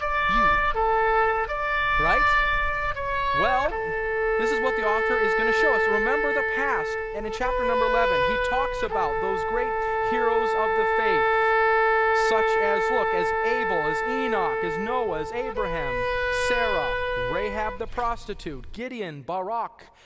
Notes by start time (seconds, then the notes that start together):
0.00 D5
0.74 A4
1.48 D5
2.95 C#5
3.70 A4
7.40 B4
8.89 A4
15.55 B4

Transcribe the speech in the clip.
you. Right? Well, this is what the author is going to show us. Remember the past. And in chapter number 11, he talks about those great heroes of the faith, such as, look, as Abel, as Enoch, as Noah, as Abraham, Sarah, Rahab the prostitute, Gideon, Barak,